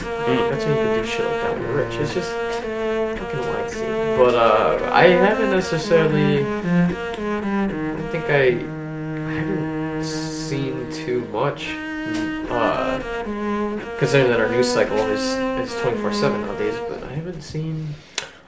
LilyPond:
\new Staff \with { instrumentName = "cello" } { \time 4/4 \tempo 4 = 113 ais4 a4 ais4 ais,4 | ais4 a4 ais4 a4 | ais4 b4 c'8 ais8 gis8 g8 | gis8 f8 ais8 gis8 g8 dis8 ais4 |
dis1~ | dis2 dis'4. d'8 | c'8 ais8 gis4 ais4 b4 | c'4. ais8 gis4 ais4 | }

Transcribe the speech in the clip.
Fucking, Mm. That's when you can do shit like that when you're rich. It's just fucking Weinstein. But uh, I haven't necessarily. I don't think I. I haven't seen too much. Uh, considering that our news cycle is is twenty four seven nowadays, but I haven't seen.